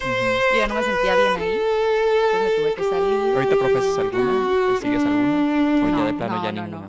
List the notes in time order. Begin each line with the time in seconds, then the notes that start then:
0.00 C5
0.68 B4
1.38 A4
2.77 G4
4.12 F#4
4.82 D4